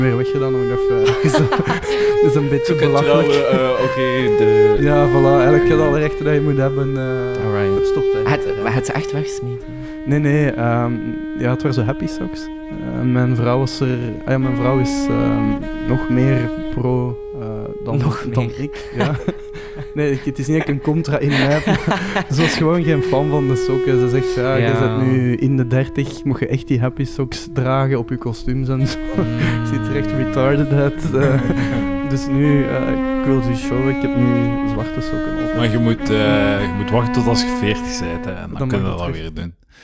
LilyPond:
\new Staff \with { instrumentName = "viola" } { \time 4/4 \tempo 4 = 50 g'4. gis'8 ais'4 c''8 gis'8 | f'4 g'2. | dis'1 | cis'4 dis'4 gis'2~ |
gis'2. fis'4~ | fis'4 e'2. | dis'2 cis'4 c'4 | cis'4 dis'4 cis'8 b4. | }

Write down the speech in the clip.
weer weggedaan, omdat ik dacht, ja, dat is, dat is een beetje belachelijk. eh, oké, de... Ja, voilà, eigenlijk je alle rechten dat je moet hebben. eh. Het stopt Het, eigenlijk. maar het is echt weggesmeten. Nee, nee, ehm, ja, het waren zo happy socks. Eh, mijn vrouw was er... Ah ja, mijn vrouw is ehm, nog meer pro eh, dan, Nog dan meer. ik. Ja. nee, ik- het is niet een contra in mij. Ze was gewoon geen fan van de sokken. Ze zegt, ja, je bent nu in de dertig, moet je echt die happy socks dragen op je kostuums en zo. Ziet er echt retarded uit. eh. dus nu, eh, ik wil ze showen, ik heb nu zwarte sokken altijd. Maar je moet, eh, je moet wachten tot als je 40 bent, hè, en dan, Dan kun je mag dat weer doen.